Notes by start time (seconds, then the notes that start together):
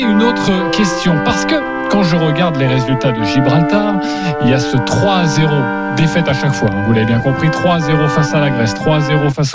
0.00 G3 D4 G4 B4
0.48 E3 E4 C5
0.79 F3
1.04 G3 D4 B4
1.56 C3 E4 C5
2.10 C4 E5
2.64 A3 A4
3.15 D4 F5
3.69 F#5
4.22 D3
4.60 G5
4.73 G3 A#4
6.70 B4
7.23 C4 E4 C5
7.76 B3 D4 D5
8.27 G3 B4
8.79 C4 D#4 C5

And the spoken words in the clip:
une autre question, parce que quand je regarde les résultats de Gibraltar, il y a ce 3-0, défaite à chaque fois, hein, vous l'avez bien compris, 3-0 face à la Grèce, 3-0 face